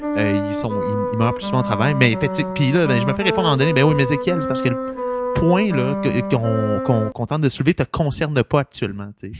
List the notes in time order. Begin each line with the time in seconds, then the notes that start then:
0.00 D4
0.67 B3
1.40 G3
2.10 F#3
2.82 G3
3.19 A3
3.58 B3
4.25 C4
4.94 B3
5.69 G3
6.41 C4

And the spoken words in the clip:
Ils sont, ils, ils meurent plus souvent au travail. Mais fait, puis là, ben, je me fais répondre à un moment donné, ben oui, mais Ézéchiel, parce que le point là que- qu'on tente de soulever te concerne pas actuellement.